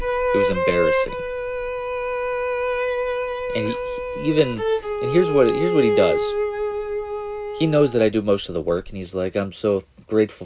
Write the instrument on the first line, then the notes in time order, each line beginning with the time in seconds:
violin
0.00 B4
0.53 C5
1.07 B4
4.57 A4
4.82 G#4